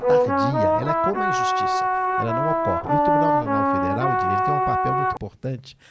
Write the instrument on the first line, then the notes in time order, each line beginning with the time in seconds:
trombone
0.00 B3
0.26 C#4
0.52 D#4
0.85 E4
1.14 F#4
2.26 E4
2.87 D4
3.44 C#4
4.00 F#4